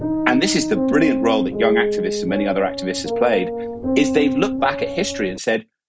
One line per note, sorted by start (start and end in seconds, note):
0.00 0.74 D#4
0.74 1.51 C4
1.52 2.28 G#3
2.28 3.05 C#4
3.05 3.81 A#3
3.83 4.58 C4
4.58 5.35 C#4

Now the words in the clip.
and this is the brilliant role that young activists and many other activists has played is they've looked back at history and said